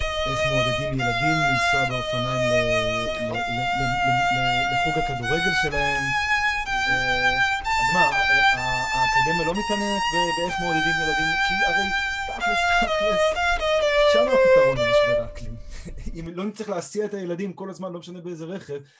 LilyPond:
\new Staff \with { instrumentName = "violin" } { \time 4/4 \tempo 4 = 126 dis''2 f''2 | dis''2. f''4~ | f''2. fis''4 | gis''2 g''2 |
a''4 g''4 a''2 | ais''2 g''2~ | g''2 f''4 dis''4 | f''8 dis''8 d''4 c''4 d''4 | }